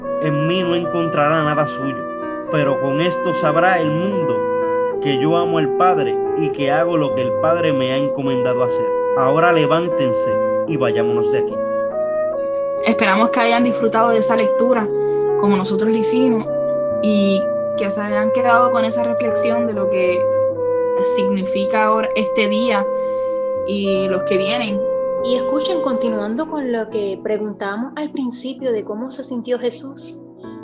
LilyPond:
\new Staff \with { instrumentName = "horn" } { \time 4/4 \tempo 4 = 73 cis''4 d''2 c''4~ | c''4 b'4 g'2 | c''2 b'2 | c''4 gis'4 cis''8 dis''8 cis''4~ |
cis''4 c''4 gis'4 a'4 | d''2 c''4 d''4 | c''4 b'4 c''2~ | c''4 d''4 c''2 | }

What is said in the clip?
En mí no encontrará nada suyo, pero con esto sabrá el mundo que yo amo al Padre y que hago lo que el Padre me ha encomendado hacer. Ahora levántense y vayámonos de aquí. Esperamos que hayan disfrutado de esa lectura como nosotros lo hicimos y que se hayan quedado con esa reflexión de lo que significa ahora este día y los que vienen. Y escuchen, continuando con lo que preguntamos al principio de cómo se sintió Jesús,